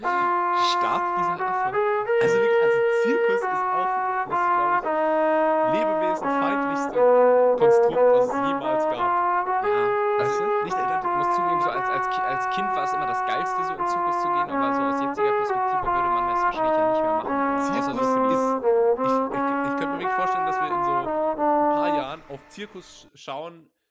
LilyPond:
\new Staff \with { instrumentName = "trombone" } { \time 4/4 \tempo 4 = 87 f'2 fis'8 gis'8 ais'4~ | ais'4 fis'4~ fis'16 f'8. dis'4~ | dis'4 cis'4 b4 ais8 b8 | cis'8 dis'8 f'8. fis'16 gis'4. fis'8 |
f'4 fis'2. | f'4 cis'4 gis'8 fis'8 f'4 | dis'4 cis'4 c'4 ais8 c'8 | cis'4 fis'4 f'8 dis'8 d'4 | }